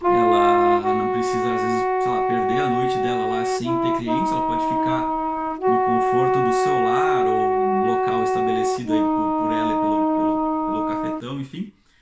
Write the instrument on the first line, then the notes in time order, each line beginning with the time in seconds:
saxophone
0.01 F4
0.80 F#4
3.60 E4
4.03 D#4
5.58 F#4
8.83 D#4